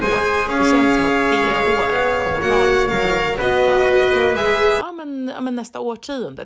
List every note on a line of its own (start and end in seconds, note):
0.00 0.47 G#3
0.00 2.40 G#4
0.00 0.48 C5
0.00 0.48 G#5
0.47 1.44 C#4
0.47 3.37 C#5
0.47 2.41 F5
1.45 1.89 G#3
1.89 2.38 B3
2.40 2.90 A#3
2.40 2.88 F#4
2.40 2.87 F#5
2.87 3.39 F#3
2.87 3.39 A#4
2.87 3.36 F5
3.37 4.12 B3
3.37 4.35 F#4
3.37 4.81 B4
3.37 4.35 D#5
4.13 4.35 A#3
4.35 4.81 G#3
4.35 4.81 G#4
4.35 4.81 E5